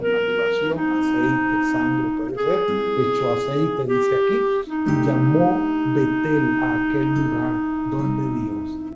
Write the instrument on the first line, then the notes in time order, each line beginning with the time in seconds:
clarinet
0.00 A#4
0.74 D#4
2.34 G#4
3.86 G4
4.66 D#4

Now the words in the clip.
una libación, aceite, sangre puede ser, echó aceite, dice aquí, y llamó Betel a aquel lugar donde Dios